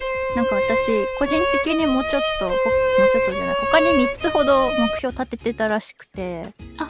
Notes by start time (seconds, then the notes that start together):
0.00 C5
1.24 C#5
1.67 D#5
2.49 C5
3.31 C#5
4.20 D#5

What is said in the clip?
なんか私個人的にもうちょっとほもうちょっとじゃない他に3つほど目標立ててたらしくて